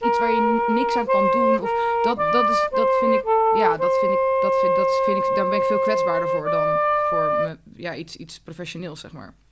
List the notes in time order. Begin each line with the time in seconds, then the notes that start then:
0.01 A#4
1.06 C5
1.61 A#4
2.16 D5
2.71 C5
3.22 A4
3.78 C5
6.43 D5